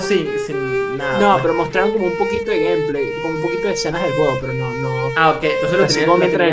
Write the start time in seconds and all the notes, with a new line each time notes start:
0.00 G4
0.25 G#4
0.51 G4
0.99 C5
1.46 A#4
1.72 A4
1.98 A#4
2.44 A4
2.94 A#4
3.92 C5
4.42 A#4
5.41 C5
5.89 A#4